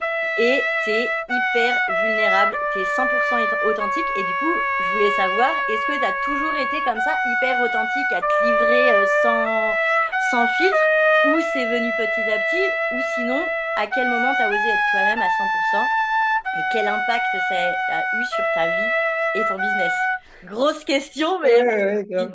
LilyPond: \new Staff \with { instrumentName = "trumpet" } { \time 4/4 \tempo 4 = 95 e''2 fis''4 e''4 | d''2 cis''2~ | cis''2. fis''4~ | fis''4 d''2 e''4 |
fis''4 dis''4 e''2~ | e''2 fis''4 gis''4 | a''2 fis''2~ | fis''4 e''2 fis''4 | }